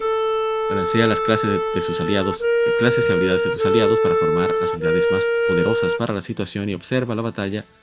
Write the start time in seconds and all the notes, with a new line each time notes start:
0.00 A4
2.39 A#4
3.57 A4
4.80 A#4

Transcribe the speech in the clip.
Balancea las clases de, sus aliados, clases y habilidades de tus aliados para formar las unidades más poderosas para la situación y observa la batalla